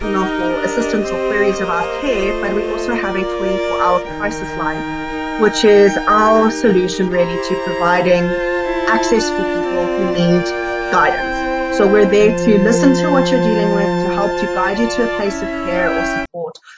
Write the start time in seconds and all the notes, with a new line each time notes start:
0.00 D#4 G4 A#4 D#5
0.52 D4
1.02 C4 C5
1.53 A#3
2.03 A3 F4
3.02 A#3 A#4 D5
4.05 D#3 D#4 G5
5.08 D#4
6.13 G4
7.10 E4 C5 A#5
8.14 F4 A5
8.64 E4
9.15 D4 D5
9.63 C4
10.16 A#3 G5
11.17 C4 E4 C5
12.18 F3 F4 A5
14.22 F4
14.74 D5
15.24 C#4 E4 E5
15.75 G5